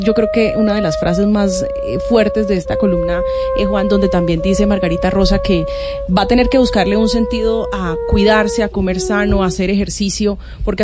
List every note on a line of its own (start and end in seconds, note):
0.00 1.30 D#5
1.34 2.65 C#5
2.65 4.36 C5
4.36 6.10 C#5
6.11 7.84 B4
7.84 8.71 A#4
8.71 9.58 F#4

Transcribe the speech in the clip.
yo creo que una de las frases más eh, fuertes de esta columna, eh, Juan, donde también dice Margarita Rosa que va a tener que buscarle un sentido a cuidarse, a comer sano, a hacer ejercicio, porque